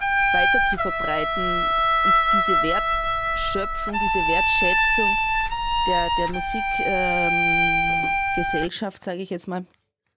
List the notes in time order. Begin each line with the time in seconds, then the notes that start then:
0.00 G5
0.77 E5
3.93 A5
5.50 A#5
6.33 G5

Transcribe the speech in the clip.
weiter zu verbreiten und diese Wertschöpfung, diese Wertschätzung der, der Musikgesellschaft, ähm, sage ich jetzt mal,